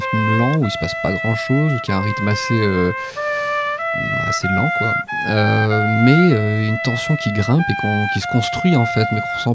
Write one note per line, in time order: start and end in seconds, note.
0.00 0.61 C5
0.62 1.87 E5
1.87 3.13 C5
3.15 3.78 D5
3.78 4.41 E5
4.42 5.05 F5
5.07 5.36 G#5
5.36 5.68 G5
5.70 6.30 F5
6.30 7.56 E5
7.57 8.20 G5
8.21 9.47 F5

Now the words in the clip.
film lent, où il se passe pas grand-chose, ou qui a un rythme assez... assez lent quoi Euh, mais euh, une tension qui grimpe et qui se construit en fait mais qu'on ressent